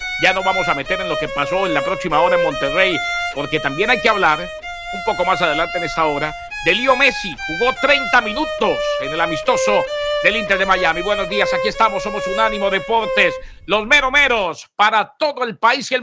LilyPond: \new Staff \with { instrumentName = "violin" } { \time 4/4 \tempo 4 = 143 fis''4 f''4 dis''4 cis''4~ | cis''4 c''4 dis''4 f''4 | dis''2. f''4~ | f''2.~ f''8 gis''8~ |
gis''4. g''4 f''4 dis''8~ | dis''8 d''4 dis''4 c''4 d''8~ | d''8 dis''8 cis''16 d''16 cis''8 dis''4 c''4 | cis''2. c''4 | }